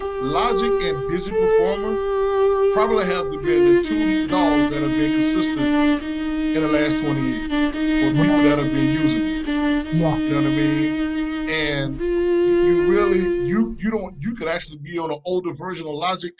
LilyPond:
\new Staff \with { instrumentName = "viola" } { \time 4/4 \tempo 4 = 140 g'2. a'4 | g'1 | f'4 dis'4 d'4 dis'4~ | dis'4 d'4 dis'2~ |
dis'4. d'8 dis'4 d'4 | dis'2 d'4 dis'4~ | dis'1 | f'1 | }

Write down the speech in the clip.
Logic and Digi Performer probably have been the two DAWs that have been consistent in the last 20 years for Right. people that have been using it. Yeah. You know what I mean? And you really you you don't you could actually be on an older version of Logic,